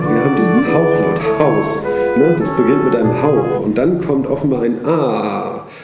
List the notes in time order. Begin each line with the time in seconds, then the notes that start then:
0.00 D3 F#4 B4 D5
0.32 A4
0.61 E3 B3 G#4
1.20 A3 E4 C#5
1.79 G#3 B3 F4 B4
2.40 F#3 C#4 F#4 A4
3.02 B2 D4 G#4
3.30 C#3 C#4 F4
3.47 B3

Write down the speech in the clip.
Wir haben diesen mhm. Hauchlaut, Haus. Ne? Das beginnt mit einem Hauch und dann kommt offenbar ein A